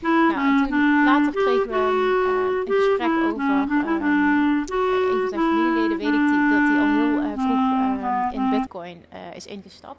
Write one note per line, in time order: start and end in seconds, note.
0.02 0.34 E4
0.34 0.68 C#4
0.68 1.33 D4
1.33 1.66 G4
1.69 2.66 F#4
2.66 2.99 G4
2.99 3.33 E4
3.35 3.67 C#4
3.67 3.83 D4
3.84 3.99 E4
3.99 4.66 D4
4.68 5.32 F#4
5.32 5.99 E4
6.01 7.33 D4
7.33 7.99 C4
7.99 8.32 B3
8.33 8.66 C4